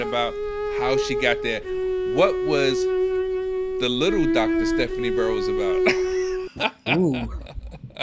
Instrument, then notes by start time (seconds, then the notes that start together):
viola
0.00 G#4
1.63 F#4
4.06 E4
4.88 F#4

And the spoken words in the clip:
about how she got there. What was the little Dr. Stephanie Burrows about? Ooh.